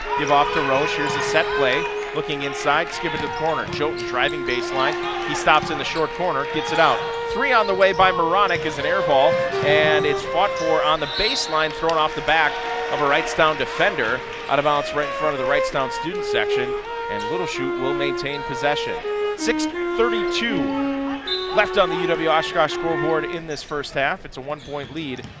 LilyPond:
\new Staff \with { instrumentName = "violin" } { \time 4/4 \tempo 4 = 82 gis'1 | ais'4 f'2. | ais'1 | c''4 g'4 c''4 ais'4~ |
ais'1 | dis''8 cis''8 c''8 ais'8 gis'4 ais'4 | f'4 ais'4 gis'8 dis'8 f'4 | cis'4 fis'2 f'4 | }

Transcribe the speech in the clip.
Give off to Roche. Here's a set play. Looking inside, skip it to the corner. Jotun driving baseline. He stops in the short corner, gets it out. Three on the way by Moronic is an air ball, and it's fought for on the baseline, thrown off the back of a Wrightstown defender. Out of bounds right in front of the Wrightstown student section, and Little Chute will maintain possession. 6.32 left on the UW Oshkosh scoreboard in this first half. It's a one point lead